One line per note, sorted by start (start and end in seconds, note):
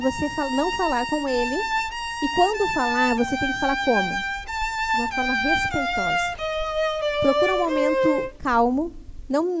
0.00 1.27 A#5
1.27 1.90 A5
1.90 2.54 A#5
2.54 3.18 A5
3.18 4.45 G5
4.47 5.11 A5
5.11 5.70 G5
5.70 6.34 F5
6.38 7.01 D#5
7.01 7.65 D5
7.68 8.32 C5